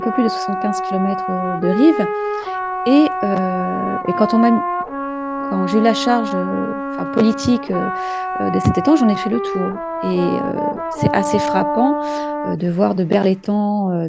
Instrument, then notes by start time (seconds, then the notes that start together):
trombone
0.00 F#4
1.61 G#4
2.45 F#4
4.05 F4
4.86 C#4
7.72 F#4
9.31 G4
9.73 E4
10.14 C#4
10.54 D4
10.75 E4
10.96 D4